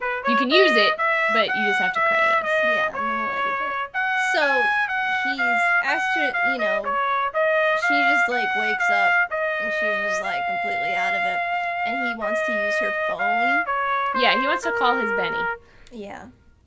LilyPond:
\new Staff \with { instrumentName = "trumpet" } { \time 4/4 \tempo 4 = 123 b'8 cis''8 dis''4 e''4 fis''4 | e''4 dis''4 cis''2 | fis''4 gis''4 fis''4 f''4 | fis''4 f''8 dis''8 cis''4 dis''4 |
f''4 fis''4 f''4 dis''4~ | dis''4 f''2.~ | f''4 dis''2 f''4 | cis''4 c''4 ais'2 | }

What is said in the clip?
You can use it, but you just have to credit us. Yeah, and then we'll edit it. So he's asked her, you know, she just like wakes up and she's just like completely out of it. And he wants to use her phone. Yeah, he wants to call his Benny. Yeah.